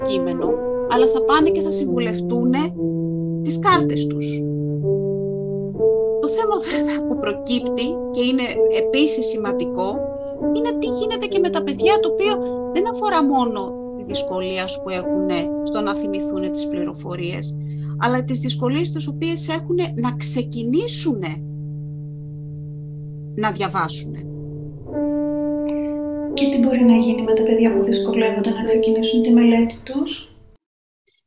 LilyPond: \new Staff \with { instrumentName = "tuba" } { \time 4/4 \tempo 4 = 65 c'8 b8 a8 g8 f4 e4 | d4~ d16 g4 a4 d'8 cis'16~ | cis'16 b4 a4 b8 cis'8 d'8 b16~ | b16 g8 a8 b2 cis'8.~ |
cis'16 d'2 d4.~ d16~ | d1~ | d2. d'4~ | d'8 cis'8 b8 a8 g4 a4 | }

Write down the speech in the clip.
κείμενο, αλλά θα πάνε και θα συμβουλευτούν τις κάρτες τους. Το θέμα βέβαια που προκύπτει και είναι επίσης σημαντικό, είναι τι γίνεται και με τα παιδιά, το οποίο δεν αφορά μόνο τη δυσκολία που έχουν στο να θυμηθούν τις πληροφορίες, αλλά τις δυσκολίες τις οποίες έχουν να ξεκινήσουν να διαβάσουν. Και τι μπορεί να γίνει με τα παιδιά που δυσκολεύονται να ξεκινήσουν τη μελέτη τους;